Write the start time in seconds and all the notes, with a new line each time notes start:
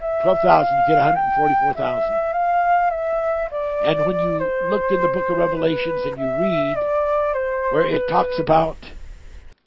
0.00 E5
0.57 F5
1.15 G5
1.75 E5
2.32 F5
2.90 E5
3.51 D5
4.39 C5
5.56 B4
6.17 E5
6.75 D5
7.33 C5
7.90 B4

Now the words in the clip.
twelve thousand, you get one hundred and forty-four thousand. And when you look in the book of Revelations and you read where it talks about